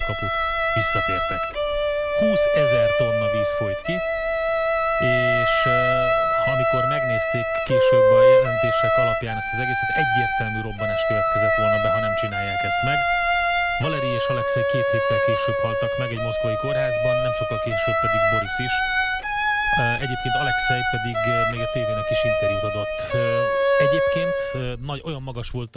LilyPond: \new Staff \with { instrumentName = "violin" } { \time 4/4 \tempo 4 = 78 e''2 d''2~ | d''4 e''2.~ | e''2 c''4 e''4 | g''2 e''2 |
f''2 cis''2~ | cis''4 dis''2 e''4 | fis''4 gis''4 fis''4. e''8 | dis''2 cis''2 | }